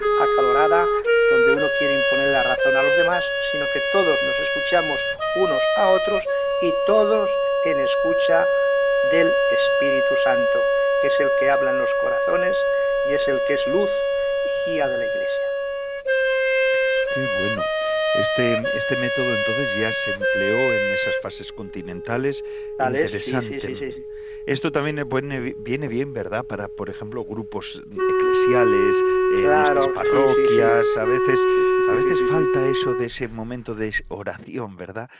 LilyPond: \new Staff \with { instrumentName = "clarinet" } { \time 4/4 \tempo 4 = 58 gis'4 ais'8 cis''4 c''8 cis''4~ | cis''4 dis''4 cis''2~ | cis''1~ | cis''2.~ cis''8 c''8~ |
c''8 cis''8 dis''4 cis''4. c''8~ | c''8 gis'2.~ gis'8~ | gis'2. fis'4~ | fis'4 gis'4 fis'2 | }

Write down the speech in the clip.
acalorada donde uno quiere imponer la razón a los demás, sino que todos nos escuchamos unos a otros y todos en escucha del Espíritu Santo, que es el que habla en los corazones y es el que es luz y guía de la Iglesia. Qué bueno. Este, este método entonces ya se empleó en esas fases continentales. Interesante. Sí, sí, sí, Esto también viene, bien, ¿verdad? Para, por ejemplo, grupos eclesiales, eh, parroquias. A veces, a veces falta eso de ese momento de oración, ¿verdad?